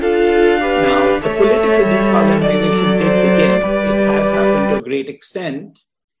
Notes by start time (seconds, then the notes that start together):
0.00 D4 F4 A4 F5
0.60 G4 B4
1.20 A3 A4 C#5 E5
1.81 G3
2.40 F#3 D5
2.99 C5
3.61 G3 G4 B4